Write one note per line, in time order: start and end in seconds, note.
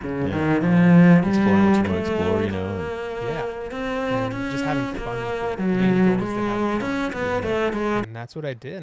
0.03 0.32 C#3
0.32 0.61 D#3
0.61 1.23 F3
1.23 1.84 G3
1.87 2.49 A3
2.49 3.71 A#3
3.71 4.31 C4
4.31 4.93 C#4
4.97 5.58 A#3
5.58 6.19 F#3
6.19 6.80 G#3
6.80 7.11 C#4
7.12 7.42 B3
7.42 7.72 A3
7.72 8.03 G#3